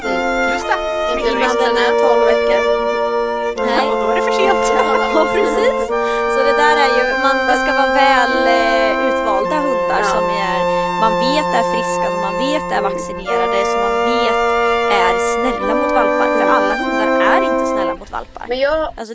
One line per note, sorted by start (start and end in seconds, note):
0.00 0.61 C4
0.00 1.19 F4
0.00 1.18 A4
0.00 0.60 F5
0.61 8.26 F4
0.61 1.19 D#5
1.18 3.55 A#3
1.18 3.53 A#4
1.18 3.55 D5
3.55 5.87 A3
3.55 5.88 C5
3.55 5.90 F5
5.87 7.04 A#3
5.87 7.05 D5
5.87 9.43 G5
7.08 9.43 C4
7.08 13.25 C5
8.29 9.44 E4
9.43 13.25 F3
9.43 15.62 F4
9.43 13.24 A5
13.24 15.58 A#3
13.24 16.78 D5
13.24 15.60 F5
15.58 16.75 B3
15.58 16.79 D4
15.58 17.97 G5
16.76 17.94 C4
16.76 17.99 E4
16.76 17.98 C5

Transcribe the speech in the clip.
Mm. Just det, innan den är den 12 veckor. Nej. Och då är det för sent. Ja. Ja precis. Så det där är ju, man, det ska vara väl eh, utvalda hundar Ja. som är, man vet är friska, som man vet är vaccinerade, som man vet är snälla mot valpar. För alla hundar är inte snälla mot valpar. Men jag, Alltså